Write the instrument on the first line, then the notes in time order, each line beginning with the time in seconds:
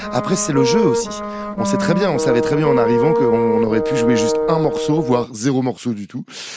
bassoon
0.00 G#3
0.53 A#3
1.03 G#3
1.55 G3
2.11 D#3
2.62 A#3
3.67 D#3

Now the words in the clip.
Après, c'est le jeu aussi. On sait très bien, on savait très bien en arrivant qu'on on aurait pu jouer juste un morceau, voire zéro morceau du tout.